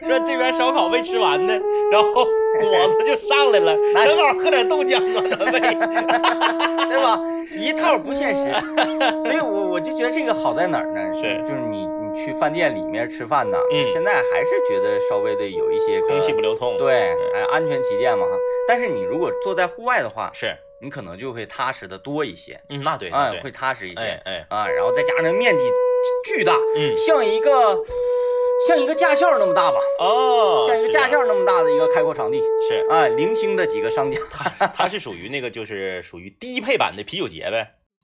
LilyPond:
\new Staff \with { instrumentName = "horn" } { \time 4/4 \tempo 4 = 56 e'4 fis'8 gis'8 a'4 gis'4 | fis'4 e'2 dis'8 cis'8 | dis'1~ | dis'8 b'2 a'4 b'8~ |
b'2~ b'8 cis''4.~ | cis''2. b'4~ | b'8 a'4. b'4 cis''4 | a'4 b'4 a'2 | }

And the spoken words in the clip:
说这边烧烤没吃完呢，然后果子就上来了， 正好喝点豆浆暖暖胃，对吧？一套不现实，所以我我就觉得这个好在哪儿呢？是就是你你去饭店里面吃饭呢，嗯，现在还是觉得稍微的有一些空气不流通，对，哎，安全起见嘛哈。但是你如果坐在户外的话，是你可能就会踏实的多一些，嗯，那对，哎，会踏实一些，哎哎啊，然后再加上面积巨大，嗯，像一个。像一个驾校那么大吧？哦，像一个驾校那么大的一个开阔场地，是。啊，零星的几个商家，它它是属于那个就是属于低配版的啤酒节呗，